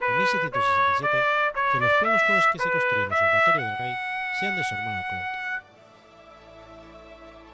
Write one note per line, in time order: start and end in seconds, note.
0.00 0.52 B4
0.52 1.02 C#5
1.02 1.53 D5
1.54 1.80 C#5
1.80 2.04 D5
2.04 2.55 E5
2.58 3.10 B4
3.10 3.58 E5
3.58 5.63 F#5